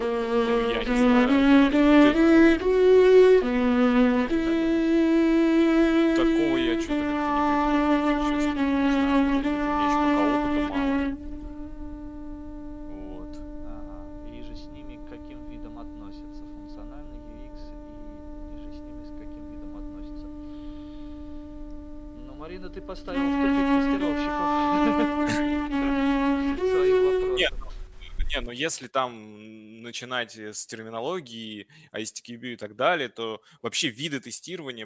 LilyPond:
\new Staff \with { instrumentName = "viola" } { \time 4/4 \tempo 4 = 70 ais4 b8 cis'8 d'8 e'8 fis'4 | b4 e'2. | d'2 cis'4 d'4~ | d'8 cis'8 d'2.~ |
d'1~ | d'1~ | d'2. cis'4 | d'2 cis'4 fis'4 | }